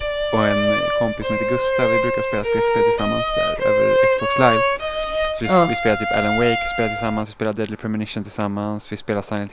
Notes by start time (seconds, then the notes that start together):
0.00 D5
1.22 C5
2.43 A#4
2.98 D#5
3.59 C5
4.18 C#5
4.79 D#5
5.43 F5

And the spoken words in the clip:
och en kompis som heter Gustav, vi brukar spela skräckspel tillsammans här, över Xbox live. Så vi, Ja. vi spelar typ Alan Wake, spelar tillsammans, vi spelar Deadly Premonition tillsammans, vi spelar Silent